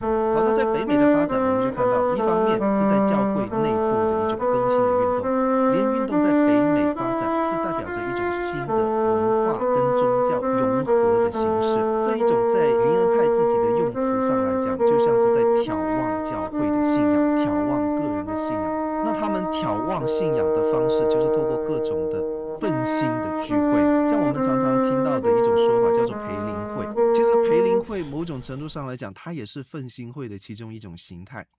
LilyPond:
\new Staff \with { instrumentName = "bassoon" } { \time 4/4 \tempo 4 = 69 a4 d'8 c'8 b8 a8 g4 | a4 b4 c'4 d'4 | e'4 f'4 a4 b4 | c'8 ais8 a4 ais2 |
c'4 ais4 dis'4 d'4~ | d'4 dis'2 dis4~ | dis2 dis'4 d'4 | c'4 ais4 gis4 ais4 | }